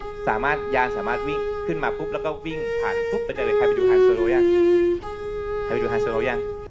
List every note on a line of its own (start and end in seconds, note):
0.00 2.48 G#4
2.50 3.33 A#4
3.35 3.77 G#4
3.77 4.15 F#4
4.15 4.98 F4
5.02 6.67 G#4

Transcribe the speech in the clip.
สามารถยานสามารถวิ่งขึ้นมาปุ๊บแล้วก็วิ่งผ่านปุ๊บไปได้เลยใครไปดูฮันโซโลยังใครไปดูฮันโซโลยัง